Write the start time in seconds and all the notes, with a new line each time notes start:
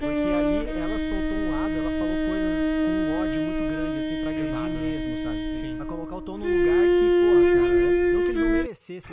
0.00 D4
0.65 D#4
6.43 F4
8.35 E4